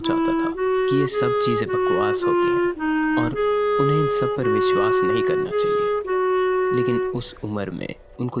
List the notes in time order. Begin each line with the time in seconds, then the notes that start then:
0.00 E4
0.54 F#4
1.10 G#4
1.65 F#4
2.18 F4
2.76 D#4
3.32 G#4
4.40 F#4
5.47 G#4
6.04 F#4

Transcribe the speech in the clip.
चाहता था कि ये सब चीज़ें बकवास होती हैं और उन्हें इन सब पर विश्वास नहीं करना चाहिए। लेकिन उस उम्र में उनको